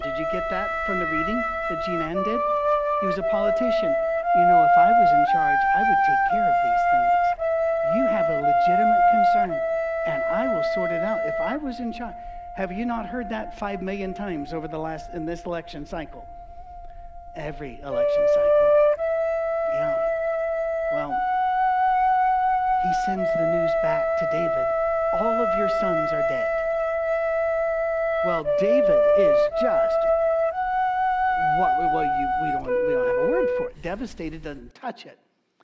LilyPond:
\new Staff \with { instrumentName = "flute" } { \time 4/4 \tempo 4 = 57 e''2 d''4 e''4 | f''4 g''4 f''4 e''4 | f''4 e''2 f''4~ | f''1~ |
f''4 d''4 e''2 | fis''2 e''2~ | e''2. d''4 | e''4 fis''2 b'4 | }